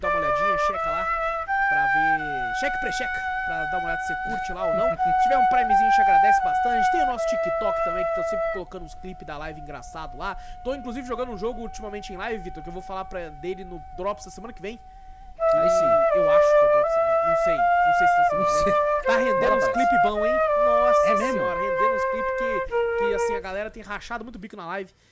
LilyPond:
\new Staff \with { instrumentName = "flute" } { \time 4/4 \tempo 4 = 82 d''4 e''4 g''4 fis''4~ | fis''2~ fis''16 e''8 fis''4 g''16~ | g''8. fis''4 e''2 fis''16~ | fis''1~ |
fis''1~ | fis''4 e''4 d''4 e''4 | f''4 d''4 c''4 f''8 dis''8 | d''4 c''2 ais'4 | }